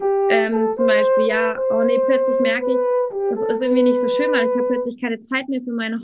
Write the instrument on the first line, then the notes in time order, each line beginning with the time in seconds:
horn
0.00 G4
0.51 A4
0.77 C5
1.29 B4
1.55 C5
2.59 B4
3.11 G4
3.36 A4
3.60 B4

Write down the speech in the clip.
ähm, zum Beispiel, ja, oh nee, plötzlich merke ich, das ist irgendwie nicht so schön, weil ich habe plötzlich keine Zeit mehr für meine